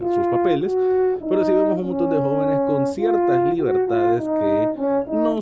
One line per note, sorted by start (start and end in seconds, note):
0.00 0.59 F4
0.60 1.19 F#4
1.20 1.80 D#4
1.81 2.97 C#4
2.97 3.56 F4
3.58 3.87 F#4
3.87 4.17 F4
4.17 4.75 D#4
4.75 5.05 C#4
5.06 5.36 D#4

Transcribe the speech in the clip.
sus papeles, pero sí vemos un montón de jóvenes con ciertas libertades que no